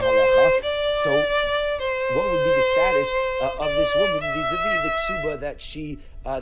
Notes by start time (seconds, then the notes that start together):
0.00 C5
0.62 D5
1.79 C5
3.61 D5
4.21 E5